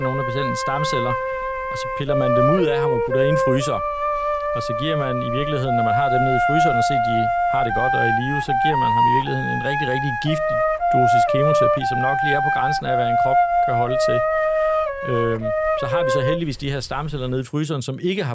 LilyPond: \new Staff \with { instrumentName = "flute" } { \time 4/4 \tempo 4 = 117 c''1 | d''4 ais'4 c''4 d''4~ | d''2. f''4~ | f''2. g''4 |
gis''8 g''8 ais''4 gis''2 | dis''4 f''4 d''4 g''4~ | g''4 f''2 dis''4~ | dis''4 cis''4 dis''8. cis''16 c''4 | }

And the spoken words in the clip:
nogle af patientens stamceller, og så piller man dem ud af ham og putter i en fryser. Og så giver man i virkeligheden, når man har dem nede i fryseren og ser, at de har det godt og i live, så giver man ham i virkeligheden en rigtig, rigtig giftig dosis kemoterapi, som nok lige er på grænsen af, hvad en krop kan holde til. Øhm, så har vi så heldigvis de her stamceller nede i fryseren, som ikke har